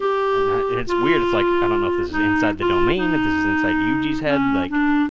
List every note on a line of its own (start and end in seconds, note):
0.00 0.84 G4
0.86 2.10 F4
2.10 2.53 D#4
2.59 2.95 F4
2.95 4.23 D#4
4.24 4.67 C#4
4.68 5.09 D4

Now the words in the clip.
and it's weird. It's like I don't know if this is inside the domain, if this is inside Yuji's head, like,